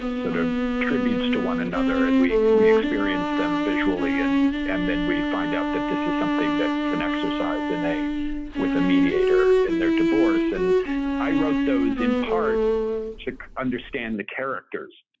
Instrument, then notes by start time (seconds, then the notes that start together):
viola
0.00 B3
1.71 C4
2.29 A3
2.82 D4
3.97 C#4
4.52 D4
8.55 C#4
9.10 F#4
9.68 E4
10.55 F#4
10.85 C#4
11.97 B3
12.26 A3